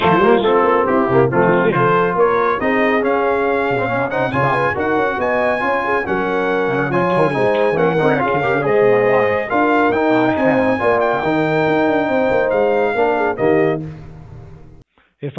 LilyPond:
<<
  \new Staff \with { instrumentName = "trumpet" } { \time 4/4 \tempo 4 = 139 c''4 a'4 g'4 f'4 | c''4 cis''4 dis''4 f''4~ | f''4. fis''8 gis''4 fis''4 | gis''2 fis''2 |
gis''2 fis''4 f''4 | dis''2 f''4 g''4 | gis''4. g''2~ g''8~ | g''4 f''2 dis''4 | }
  \new Staff \with { instrumentName = "horn" } { \time 4/4 f'2 e'4 c'4 | a'4 ais'4 gis'2~ | gis'4 cis''8 c''8 cis''8 b'8 ais'4 | dis''4 cis''8 gis'8 ais'2 |
cis''4 c''4 ais'4 gis'8 ais'8 | c''2 ais'2 | c''4 d''4 ais'2 | c''2 ais'8 gis'8 g'4 | }
  \new Staff \with { instrumentName = "trombone" } { \time 4/4 a8 ais8 c'4. ais8 a4 | f'2 dis'4 cis'4~ | cis'8. c'16 cis'8 dis'8 f'4 fis'4~ | fis'4 f'4 cis'2 |
f'4 dis'4 cis'8 dis'8 f'8 g'8 | gis'2 f'4 dis'4~ | dis'4 f'4 dis'2~ | dis'2 d'4 ais4 | }
  \new Staff \with { instrumentName = "tuba" } { \time 4/4 f8 g8 a8 ais8 c'8 c8 f4~ | f4 ais4 c'4 cis'4~ | cis'2 cis4 dis'8 cis'8 | b4 cis'4 fis2 |
f8 fis8 gis4 ais8 c'8 cis'4 | gis2 d'4 dis'4 | c'4 ais4 dis4 dis'8 d'8 | c'8 ais8 gis4 ais4 dis4 | }
>>